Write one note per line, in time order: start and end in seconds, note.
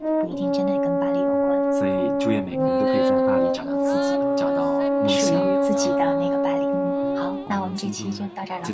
0.00 0.28 D#4
0.31 2.51 C#4
2.51 3.59 C4
3.59 7.47 C#4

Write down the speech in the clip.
不一定真的跟巴黎有关，所以祝愿每个人都可以在巴黎找到自己，找到梦属想。于自己的那个巴黎。嗯，好，那我们这期就到这儿了就。